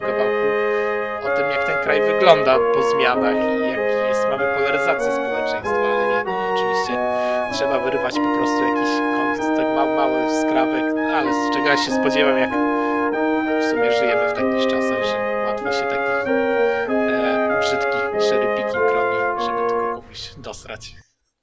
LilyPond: <<
  \new Staff \with { instrumentName = "trumpet" } { \time 4/4 \tempo 4 = 96 dis''2 f''4 dis''4 | cis''4 dis''2 f''4 | fis''4 gis''4 ais''4 gis''4~ | gis''4 ais''4 gis''4 g''4~ |
g''4. gis''8 ais''4 gis''4~ | gis''4 g''4 f''4 dis''4~ | dis''4 f''4 g''4 gis''8 g''8 | f''4 dis''4 f''4 cis''4 | }
  \new Staff \with { instrumentName = "horn" } { \time 4/4 c''2 cis''4 c''4 | ais'4 gis'8 ais'8 c''4 cis''4~ | cis''4 b'4 ais'4 dis''4 | cis''8 b'8 ais'2.~ |
ais'2. c''4 | ais'4. dis''8 d''4 c''4~ | c''4 cis''2 dis''4~ | dis''8 cis''8 c''2 ais'4 | }
  \new Staff \with { instrumentName = "trombone" } { \time 4/4 gis'1 | f'4 dis'4 gis'2 | cis'8 dis'8 f'4 fis'2 | e'4 f'2 dis'4~ |
dis'2 f'4 dis'4 | f'4 dis'8 ais'4 gis'8 g'4 | gis'2 ais'4 gis'4~ | gis'2 f'2 | }
  \new Staff \with { instrumentName = "tuba" } { \time 4/4 gis2 cis'4 gis4 | ais4 c'4 gis4 cis'4 | ais4 gis4 fis4 b4 | cis'4 d'2 dis'4~ |
dis'2 d'4 c'4 | d'4 dis'4 ais4 c'4 | gis4 cis'4 c'8 ais8 c'4 | cis'4 gis4 a4 ais4 | }
>>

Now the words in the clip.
kawałku o tym, jak ten kraj wygląda po zmianach i jaki jest, mamy polaryzację społeczeństwa, ale nie, no oczywiście trzeba wyrywać po prostu jakiś kąt, tak mały, mały skrawek, no, ale z czego ja się spodziewam, jak w sumie żyjemy w takich czasach, że łatwo się taki e, brzydki sherry picking robi, żeby tylko komuś dosrać.